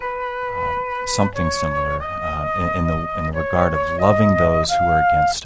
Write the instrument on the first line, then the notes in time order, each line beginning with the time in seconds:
flute
0.00 B4
1.33 C#5
1.99 D#5
3.33 C#5
3.98 D#5
4.68 F5